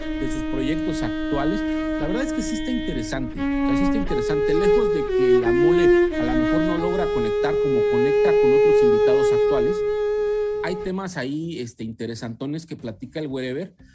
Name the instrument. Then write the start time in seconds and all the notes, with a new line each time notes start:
viola
0.00 D#4
3.36 C#4
4.08 G#4
5.08 F#4
5.43 F4
6.11 D#4
6.78 G#4